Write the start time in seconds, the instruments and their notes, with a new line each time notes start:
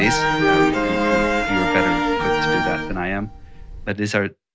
0.00 cello D#3, viola D#4, violin A#4 G5
0.39 violin G4
0.72 cello G#3, violin C5 F5
1.44 cello A#3, viola D4, violin A#4
2.18 cello D#3, viola A#3, violin G5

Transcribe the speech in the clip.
is, um, and and you're better equipped to do that than I am. But these are